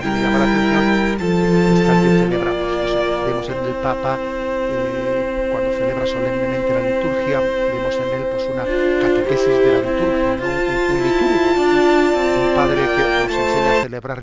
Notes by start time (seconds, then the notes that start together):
0.00 G3 E4 A#4 G5
1.18 F3 F4 A4 A5
2.30 A#3 D5 G5
3.48 C4 E4 C5
8.65 D4 F4
9.25 E4 G4
9.84 C4 E4
10.38 F4 A5
10.98 E4
11.55 D4 D5
12.13 C4
12.75 A#3 G5
13.28 A3 C5 A5